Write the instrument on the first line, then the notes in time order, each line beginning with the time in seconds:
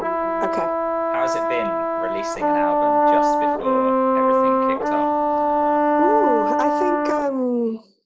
trombone
0.00 E4
2.39 D4
3.59 C4
4.81 D4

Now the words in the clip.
Okay. How has it been releasing an album just before everything kicked off? Ooh, I think um,